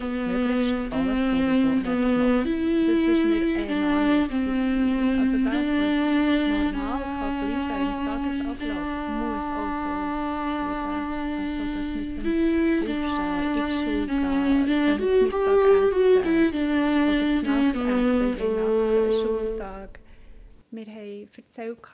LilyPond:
\new Staff \with { instrumentName = "viola" } { \time 4/4 \tempo 4 = 98 b4. c'4. b4 | e'2 d'4 c'4~ | c'4 d'2 cis'4~ | cis'2 d'2~ |
d'1 | e'4 d'2 cis'4 | d'8 fis'8 g'4 fis'8 e'8 d'4~ | d'8 cis'8 b4 a2 | }